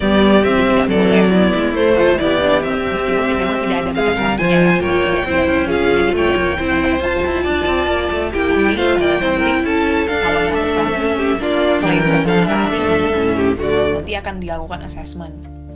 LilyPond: <<
  \new Staff \with { instrumentName = "violin" } { \time 4/4 \tempo 4 = 137 d''4 e''4 d''2 | c''4 d''4 e''2~ | e''4 f''4 gis''4 g''4~ | g''4 f''4 g''2 |
a''2. g''4 | f''8 g''4. a''4 f''4 | e''2 d''4 g''4 | f''8 e''2~ e''8 d''4 | }
  \new Staff \with { instrumentName = "violin" } { \time 4/4 g'2 a'4 e'4~ | e'8 a'8 g'2.~ | g'4 gis'8 ais'8 c''4 cis''4 | c''4 gis'4 cis''4 c''4~ |
c''4 d''2 g'4 | c''8 d''8 c''8 ais'8 a'2~ | a'4. g'8 f'4 ais'4 | a'8 ais'8 a'4. g'8 fis'4 | }
  \new Staff \with { instrumentName = "viola" } { \time 4/4 b4 c'2 b4 | a8 f'8 e'8 d'8 c'2~ | c'2 f'2 | e'4 f'2 e'4 |
f'2. e'4 | f'4 e'2 d'4~ | d'4 cis'4 d'4. cis'8 | d'2 cis'4 a4 | }
  \new Staff \with { instrumentName = "cello" } { \time 4/4 g4 c'4 fis4. gis8 | a4 b4 c'2~ | c'4 gis8 g8 f4 ais4 | c'8 cis'4. a8 ais8 c'4 |
f'8 e'8 d'8 c'8 ais8 a8 ais8 g8 | a8 ais8 c'4 cis'4 d'4 | a2 ais4 e4 | f8 g8 a4 a,4 d4 | }
>>